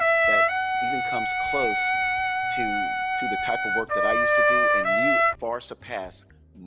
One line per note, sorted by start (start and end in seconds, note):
0.00 0.48 E5
0.48 3.87 F#5
3.89 4.84 D5
4.84 5.32 E5